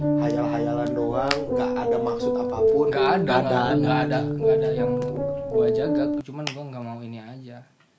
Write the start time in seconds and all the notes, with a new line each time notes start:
0.00 D4
1.10 C#4
1.49 B3
1.83 A#3
2.20 B3
2.57 A3
2.94 G3
3.27 F#3
3.66 D3
4.40 A3
4.76 B3
5.16 C#4
5.51 A3
5.86 D4